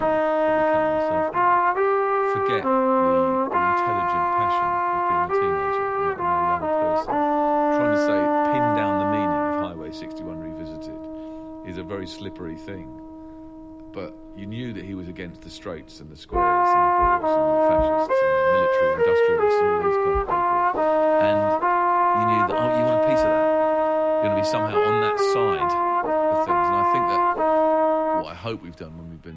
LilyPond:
\new Staff \with { instrumentName = "trombone" } { \time 4/4 \tempo 4 = 68 dis'4. f'8 g'4 c'4 | f'2 g'4 f'8 dis'8 | d'2. dis'4~ | dis'1~ |
dis'2~ dis'8 f'4 dis'8~ | dis'8 c''4 ais'8 gis'8 g'8 f'8 dis'8~ | dis'8 f'4 dis'2~ dis'8 | gis'8 g'8 f'8 dis'8 f'4 dis'4 | }